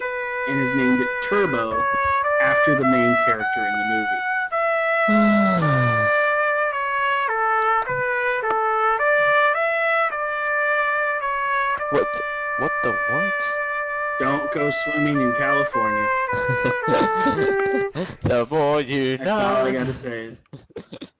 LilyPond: \new Staff \with { instrumentName = "trumpet" } { \time 4/4 \tempo 4 = 107 b'2. cis''4 | d''4 e''4 fis''2 | e''2 d''2 | cis''4 a'4 b'4 a'4 |
d''4 e''4 d''2 | cis''4 d''2.~ | d''2 e''4 d''4 | c''4 b'4 a'4 g'4 | }